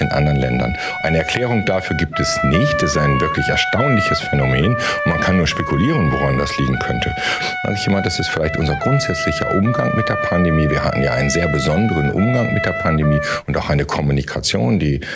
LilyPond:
\new Staff \with { instrumentName = "trumpet" } { \time 4/4 \tempo 4 = 143 fis''1~ | fis''4 e''4 d''4 cis''4 | fis''4 e''4 fis''8 e''8 d''4~ | d''4 cis''2. |
fis''1 | e''8 fis''16 g''16 e''2 d''4~ | d''2 e''2 | fis''4 e''2 d''4 | }